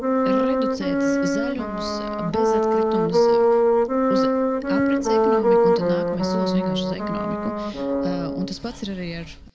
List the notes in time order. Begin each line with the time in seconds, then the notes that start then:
0.00 C4
0.79 C#4
1.57 G#3
2.31 A3
3.11 A#3
3.87 C4
4.62 C#4
5.03 A3
5.42 A#3
5.78 F3
6.17 F#3
6.97 G#3
7.72 C#3